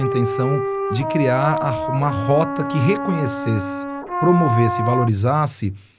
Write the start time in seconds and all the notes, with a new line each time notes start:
0.00 G4
0.99 D#4
2.03 C#4
4.07 F4